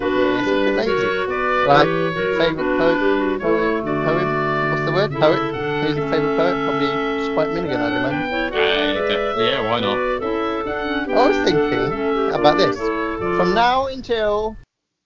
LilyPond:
<<
  \new Staff \with { instrumentName = "oboe" } { \time 4/4 \tempo 4 = 141 b'2 cis''4 d''4 | cis''2 b'2 | cis''4 d''2. | e''4 fis''4 e''2~ |
e''2 fis''4 g''4 | fis''4 e''2 d''4 | e''4 fis''4 g''4 fis''4 | e''4 d''4 cis''4 d''4 | }
  \new Staff \with { instrumentName = "clarinet" } { \time 4/4 fis'4 b'4 ais'4 b'4~ | b'4 ais'4 fis'4 g'8 fis'8 | e'4 fis'2. | a'1~ |
a'2. b'8 cis''8 | d''2 cis''4 b'4 | a'2 g'4 a'4~ | a'8 g'8 f'8 g'8 a'2 | }
  \new Staff \with { instrumentName = "clarinet" } { \time 4/4 d'2 fis'2 | g'4 fis'8 e'8 d'2 | a1 | e'4 d'4 cis'2~ |
cis'2 d'4. e'8 | fis'8 d'8 b'4 a'4 fis'4 | e'4 d'8 cis'8 d'2 | cis'4 d'4 e'4 f'4 | }
  \new Staff \with { instrumentName = "tuba" } { \time 4/4 b4 g4 fis4 b4 | e4 fis4 b4 g4 | a4 d2. | cis4 d4 a2~ |
a2 d'8 cis'8 b4 | a4 gis4 a4 b4 | cis'4 d'4 b4 a8 g8 | a4 ais4 a4 f4 | }
>>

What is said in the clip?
Yeah, it's just a bit lazy. Like favorite poet, poet, poem. What's the word? Poet. Who's your favorite poet? Probably Spike Milligan, I'd imagine. I def- yeah, why not? I was thinking, about this? From now until